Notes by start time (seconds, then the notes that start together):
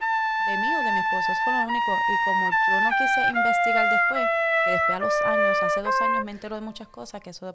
0.00 A5
1.67 A#5
2.51 A5
2.90 G5
3.34 F5
4.14 E5
5.00 D5
5.85 C5